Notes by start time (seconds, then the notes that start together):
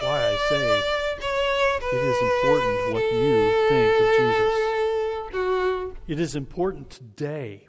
0.00 D5
1.21 C#5
1.80 B4
2.94 A4
5.32 F#4